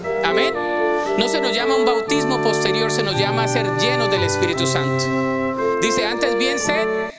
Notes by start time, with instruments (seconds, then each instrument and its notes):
0.00 tuba G3, trombone A#3, horn G4, trumpet E5
0.27 tuba A3, trombone C4
0.51 tuba A#3, trombone D4, horn F4, trumpet D5
0.77 tuba A3
1.05 tuba G3, horn A#4, trumpet E5
1.55 tuba A3, trombone C#4, horn A4
2.05 tuba D3, trombone A3, horn F#4, trumpet D5
3.10 tuba B2, trombone D4, horn G4, trumpet G5
3.65 trumpet D5
4.16 tuba G2, trumpet B4
4.52 tuba C3, trombone C4, trumpet E5
5.04 tuba C4
5.57 tuba A3, horn F4, trumpet C5
6.08 trombone A#3, tuba A#3, trumpet D5
6.59 tuba F#3, trombone A3, horn A4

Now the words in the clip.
Amén. No se nos llama un bautismo posterior, se nos llama a ser llenos del Espíritu Santo. Dice, antes bien sed